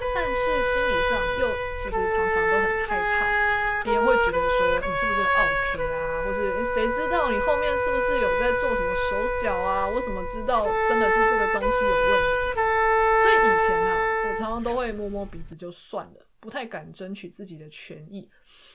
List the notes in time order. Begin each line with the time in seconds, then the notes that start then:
0.00 B4
1.91 A4
2.88 G#4
3.86 A#4
4.32 B4
4.81 C#5
5.78 B4
10.64 A4
11.60 B4
12.55 A4